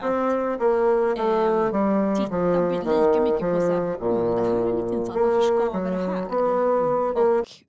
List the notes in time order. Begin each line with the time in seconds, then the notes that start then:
0.01 C4
0.59 A#3
1.16 A3
1.71 G3
2.29 F3
2.84 D#3
3.40 F3
3.99 A#2
5.13 A#3
5.72 F#3
6.28 B3
7.14 A#3